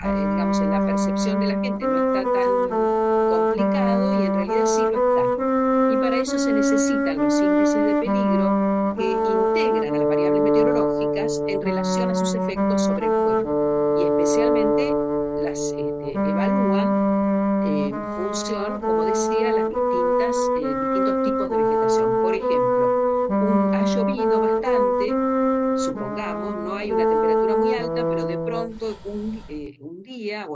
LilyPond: \new Staff \with { instrumentName = "bassoon" } { \time 4/4 \tempo 4 = 67 g2 c'8 b8 a4 | g4 a8 b8 c'4 cis'4 | d'4 g4 a4 d4~ | d4 fis4 g8 a8 d4~ |
d2 g2 | gis4 a4 b4 c'4 | a4 b4 g4 a8 b8 | c'4 gis4 a4 e4 | }